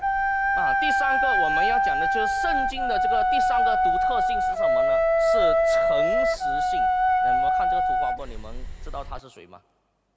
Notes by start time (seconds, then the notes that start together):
0.00 G5
2.74 F#5
4.54 E5
6.37 F#5